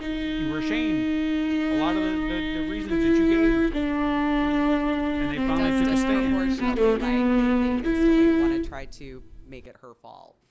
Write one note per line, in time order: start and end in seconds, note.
0.00 2.88 D#4
2.89 3.71 E4
3.73 5.35 D4
5.35 6.58 C4
6.59 6.77 B3
6.77 6.98 A3
7.01 7.83 B3
7.83 8.65 E4